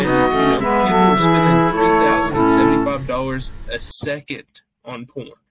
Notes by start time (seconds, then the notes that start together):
0.00 B3 D#4 F#4 D#5
0.31 A3 C#4
0.58 G#3 B3 B4 E5
0.88 F#3 A4
1.17 E3 E4 G#4
1.72 A3 A4 C#5
2.31 A2 C#4 E4 A4